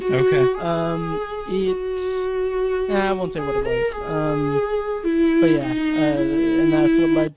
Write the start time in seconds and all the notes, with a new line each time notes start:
0.01 F#4
0.54 G#4
1.66 F#4
3.37 G#4
3.65 A#4
3.92 G#4
5.04 E4
5.60 D#4
6.16 E4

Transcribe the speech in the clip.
okay. um it I won't say what it was. Um but yeah, uh, and that's what led